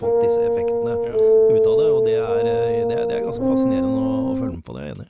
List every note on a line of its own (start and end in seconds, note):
0.01 1.12 A#3
1.12 2.24 A3
2.24 3.38 A#3
3.39 4.52 C4